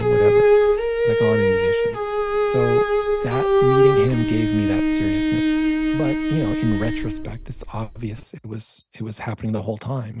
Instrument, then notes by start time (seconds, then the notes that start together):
viola
0.00 G#4
0.77 A#4
1.93 G#4
3.30 G4
4.12 D#4